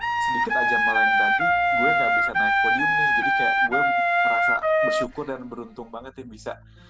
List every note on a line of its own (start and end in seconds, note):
0.00 0.46 A#5
0.49 0.94 G#5
0.94 1.40 G5
1.40 2.32 F5
2.33 2.78 G5
2.78 3.22 G#5
3.22 3.68 G5
3.71 4.62 F5
4.62 5.08 D#5